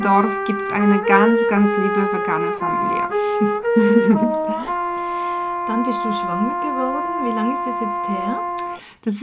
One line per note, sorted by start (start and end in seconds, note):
0.00 0.77 G4
0.78 1.03 G#4
1.03 1.54 A#4
1.55 2.58 G#4
2.59 3.10 F4
3.10 3.62 G#4
3.62 4.13 A#4
4.13 4.65 D#4
4.66 8.79 F4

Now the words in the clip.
Dorf gibt es eine ganz, ganz liebe vegane Familie. Dann bist du schwanger geworden. Wie lange ist das jetzt her? Das